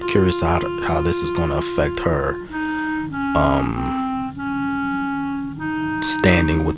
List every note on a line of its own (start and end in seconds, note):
0.00 2.47 F4
2.49 3.08 D#4
3.08 3.70 C#4
3.71 4.33 C4
4.34 5.56 C#4
5.56 6.76 D#4